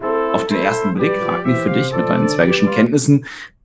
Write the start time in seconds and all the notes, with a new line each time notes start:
0.00 A3 C4 E4 A4
0.46 E4 A4 C5
0.95 G3 G4 B4 D5
1.20 F3
1.44 E3 C5 E5
1.67 C3 F5
1.91 F3 A4 D5
2.19 D3
2.39 G3 G4 B4
2.66 F4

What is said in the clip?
Auf den ersten Blick, Ragni, für dich mit deinen zwergischen Kenntnissen,